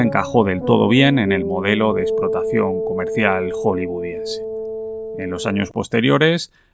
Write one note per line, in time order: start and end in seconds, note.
0.00 0.60 C#4
0.60 1.24 B3
1.24 1.87 G3
1.87 5.70 A3